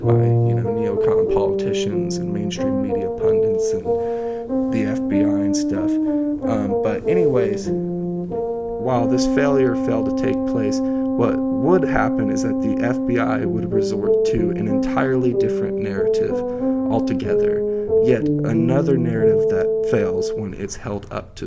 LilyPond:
\new Staff \with { instrumentName = "tuba" } { \time 4/4 \tempo 4 = 94 ais,4 ais8 a8 g4 f4 | c'8 ais8 a4 ais4 c'4 | d'4 dis'8 d'8 c'8 ais8 a8 g8 | f4 ais4 c'2~ |
c'1~ | c'4 f8 g8 a8 f8 c'4 | g4 a8 b8 c'4 gis4 | a8 d8 e4 a2 | }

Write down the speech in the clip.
by, you know, neocon politicians and mainstream media pundits and the FBI and stuff. Um, but anyways, while this failure failed to take place, what would happen is that the FBI would resort to an entirely different narrative altogether. Yet another narrative that fails when it's held up to